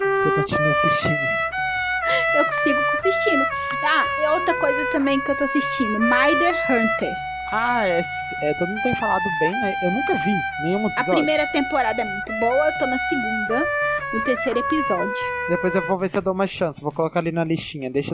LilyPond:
\new Staff \with { instrumentName = "trumpet" } { \time 4/4 \tempo 4 = 120 g'4 d''4 e''4 fis''4 | e''4 d''4 e''4 cis''4~ | cis''4 b'4 cis''2 | d''4 e''4 fis''2~ |
fis''4. g''8 a''4 g''4~ | g''4 fis''2.~ | fis''8 e''8 fis''2 d''4 | cis''8 d''16 e''16 cis''4 b'2 | }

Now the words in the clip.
Você continua assistindo. eu sigo assistindo. Ah, e outra coisa também que eu tô assistindo: Mider Hunter. Ah, é, é, todo mundo tem falado bem, né? Eu nunca vi nenhum episódio. A primeira temporada é muito boa, eu tô na segunda, no terceiro episódio. Depois eu vou ver se eu dou uma chance, vou colocar ali na listinha, deixa